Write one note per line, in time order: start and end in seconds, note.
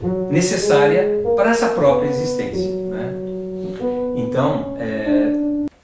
0.03 0.61 F#3
0.61 1.24 G#3
1.24 1.87 A#3
1.88 2.51 B3
2.53 3.80 F#3
3.80 4.42 B3
4.42 5.05 C#4
5.05 5.68 D4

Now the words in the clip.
necessária para essa própria existência, né? Então, é,